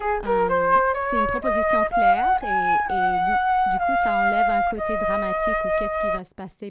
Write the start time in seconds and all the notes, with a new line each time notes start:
0.00 G#4
0.25 A#4
0.48 C5
0.94 C#5
1.42 D#5
1.91 F5
2.15 F#5
2.41 G#5
2.87 F#5
3.79 F5
4.76 D#5